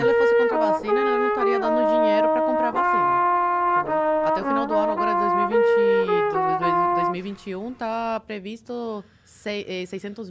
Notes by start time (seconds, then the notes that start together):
0.00 A#4
0.52 D#4
0.87 G#4
1.38 G4
1.63 D#4
2.75 F4
3.85 D#4
4.41 C#4
4.69 D#4
4.96 F4
5.50 A#4
6.07 G#4
6.33 F#4
6.61 F4